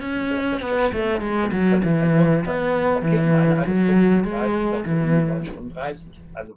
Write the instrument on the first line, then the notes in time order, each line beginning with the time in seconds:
cello
0.00 C#4
0.61 B3
0.92 A3
1.20 G#3
1.52 F#3
1.84 E3
2.45 B3
3.02 E3
3.66 F#3
4.24 G#3
4.85 E3